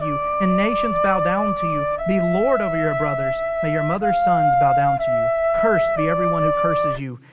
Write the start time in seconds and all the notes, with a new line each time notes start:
0.00 D5
1.97 E5
3.99 F5
4.98 E5
5.96 D5